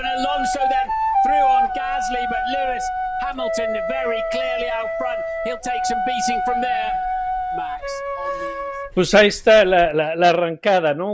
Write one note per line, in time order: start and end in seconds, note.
0.00 0.56 F#5
0.58 0.85 G5
0.87 1.13 A5
1.13 1.67 G5
1.67 3.34 F#5
3.36 5.59 E5
5.59 7.80 F#5
7.80 8.91 C#5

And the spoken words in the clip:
And Alonso then through on Gasly, but Lewis Hamilton very clearly out front. He'll take some beating from there. Max on the. Pues ahí está la, la- la arrancada, ¿no?